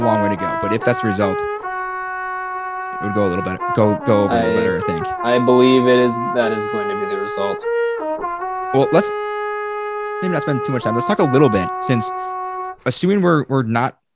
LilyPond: \new Staff \with { instrumentName = "trombone" } { \time 4/4 \tempo 4 = 150 dis'4 e'4 fis'4 gis'4 | fis'1~ | fis'4 f'8 dis'8 cis'4 ais'4 | gis'8 fis'8 f'2. |
gis'2. ais'4 | dis'8 f'8 fis'4 gis'2~ | gis'2. f'4 | fis'1 | }